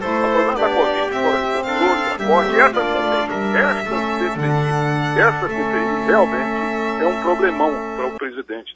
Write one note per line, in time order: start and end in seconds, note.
0.00 0.54 A3
0.00 0.54 E4
0.00 0.55 A4
0.00 0.55 C5
0.54 1.09 B3
0.54 1.09 D4
0.54 1.66 G4
0.54 1.10 D5
1.09 2.18 C4
1.09 1.65 C4
1.09 1.62 E5
1.62 2.17 D4
1.62 2.18 A4
1.62 2.17 F5
2.17 2.44 G3
2.17 2.46 A#3
2.17 2.72 G4
2.17 2.73 E5
2.46 2.75 A3
2.46 2.73 C4
2.72 3.01 A#3
2.72 3.83 D4
2.72 3.27 F4
2.72 3.28 D5
3.01 3.29 A3
3.29 3.85 G3
3.29 3.83 A#4
3.29 4.38 E5
3.85 4.35 A3
3.85 4.37 C#4
3.85 8.18 A4
4.35 5.44 D3
4.35 5.46 D4
4.35 5.48 F#5
5.47 8.18 A3
5.47 8.18 C#4
5.47 8.18 E5